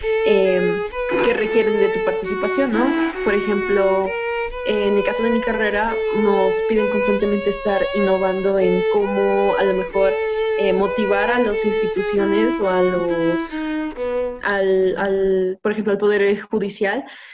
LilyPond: \new Staff \with { instrumentName = "violin" } { \time 4/4 \tempo 4 = 133 a'4 gis'4 b'4 a'4~ | a'4 fis'4 e'4 fis'4~ | fis'4 ais'4 b'2~ | b'4 a'2 b'4 |
cis''2. a'4 | b'2 a'2 | b'4. a'4 gis'8 e'4 | fis'4 e'4 dis'4 b4 | }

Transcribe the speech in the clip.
que requieren de tu participación, ¿no? Por ejemplo, en el caso de mi carrera, nos piden constantemente estar innovando en cómo a lo mejor eh, motivar a las instituciones o a los, al, por ejemplo, al Poder Judicial